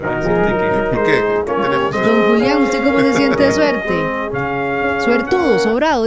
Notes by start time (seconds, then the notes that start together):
0.00 D#3 D#4 F#4 A#4
0.22 F3 G#4
0.48 F#3 A#4
0.95 G#3 C5
1.21 G#4
1.46 A#3 C#4 F4 C#5
1.68 G4
1.90 G#3 C4 G#4 D#5
2.37 C#4 F5
2.65 C4
2.88 A#3 A#4
3.13 G#3
3.36 F#3 D#5
3.83 G#3 C4 G#4
4.30 C#3 C#4 F5
4.81 C#4
5.02 C4
5.26 A#3 A#4 F#5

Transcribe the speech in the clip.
¿verdad? Siente que... ¿Por qué? ¿Qué tenemos? Don Julián, ¿usted cómo se siente de suerte? Suertudo, sobrado,